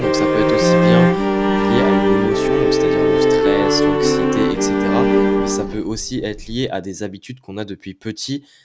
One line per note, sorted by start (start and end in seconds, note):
0.00 0.59 D#3
0.00 1.15 D#4
0.00 3.40 G4
0.00 1.14 C5
0.60 1.14 F3
1.14 2.27 G3
1.14 2.30 D4
1.14 2.31 A#4
2.29 3.42 C3
2.29 3.42 D#4
2.29 4.54 A4
3.41 4.55 D3
3.41 3.99 D4
3.41 4.54 F#4
4.00 4.53 C4
4.53 5.68 G3
4.53 5.66 A#3
4.53 5.68 D4
4.53 5.67 G4